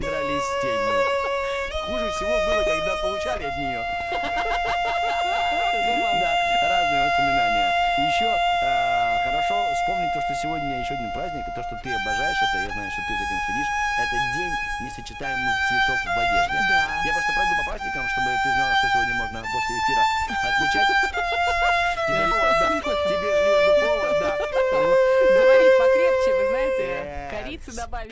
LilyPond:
\new Staff \with { instrumentName = "violin" } { \time 4/4 \tempo 4 = 71 cis''2 dis''2 | f''1~ | f''1~ | f''2 g''4 gis''4~ |
gis''2 g''4 f''8 g''8 | gis''4 g''2 a''4 | g''4 f''4 e''4 d''4~ | d''4 c''2. | }